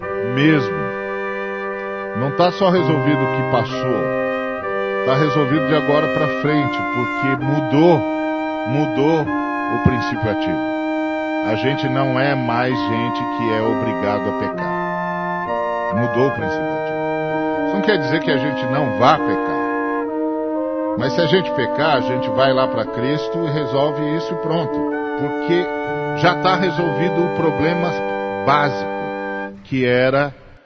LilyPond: <<
  \new Staff \with { instrumentName = "trumpet" } { \time 4/4 \tempo 4 = 65 d''2. c''4 | dis''4 d''4 dis''4 f''4 | g''2 gis''4 g''4~ | g''4.~ g''16 ais''2 a''16~ |
a''8. ais''8 gis''8 g''2 gis''16~ | gis''4.~ gis''16 g''2~ g''16~ | g''2. fis''4~ | fis''4 g''2. | }
  \new Staff \with { instrumentName = "horn" } { \time 4/4 b'2. g'4 | c''4 b'4 c''4 ais'4~ | ais'1~ | ais'2~ ais'8. dis''4~ dis''16~ |
dis''8. d''4 ais'2 c''16~ | c''8. ais'4. c''8 d''4 c''16~ | c''8. a'2.~ a'16~ | a'4 b'2. | }
  \new Staff \with { instrumentName = "trombone" } { \time 4/4 g'2. dis'4 | g'2. f'4 | dis'2 f'4 dis'4~ | dis'4.~ dis'16 f'4 g'4 f'16~ |
f'4.~ f'16 dis'2~ dis'16~ | dis'8. f'4 dis'4 d'4~ d'16~ | d'8. e'2~ e'16 d'4~ | d'1 | }
  \new Staff \with { instrumentName = "tuba" } { \time 4/4 g2. c4 | c'4 g4 c'4 d'4 | dis'2 d'4 dis'4~ | dis'4.~ dis'16 d'4 c'4 f16~ |
f8. ais4 dis4 dis'16 d'8. c'16~ | c'8. d'4 dis'4 b4 c'16~ | c'8. cis'2 d'4~ d'16 | d4 g2. | }
>>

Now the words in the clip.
mesmo. Não está só resolvido o que passou. Está resolvido de agora para frente, porque mudou, mudou o princípio ativo. A gente não é mais gente que é obrigado a pecar. Mudou o princípio ativo. Isso não quer dizer que a gente não vá pecar. Mas se a gente pecar, a gente vai lá para Cristo e resolve isso e pronto. Porque já está resolvido o problema básico, que era